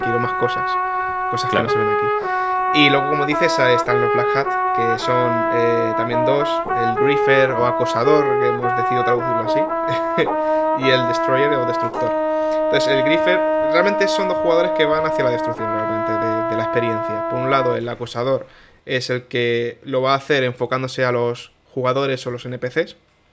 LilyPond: \new Staff \with { instrumentName = "trombone" } { \time 4/4 \tempo 4 = 108 fis'2. gis'4 | fis'2 e'4 gis'4 | fis'4 e'2 dis'8 e'8 | fis'8 gis'4 e'4 gis'4 fis'8~ |
fis'8 e'8 dis'8 e'4 dis'4 e'8~ | e'4. dis'2~ dis'8~ | dis'1 | e'1 | }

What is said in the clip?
quiero más cosas. Cosas que no se ven aquí. Y luego, como dices, están los Black Hat, que son eh, también dos, el Griefer o Acosador, que hemos decidido traducirlo así, y el Destroyer o Destructor. Entonces, el Griefer realmente son dos jugadores que van hacia la destrucción realmente de, de la experiencia. Por un lado, el Acosador es el que lo va a hacer enfocándose a los jugadores o los NPCs.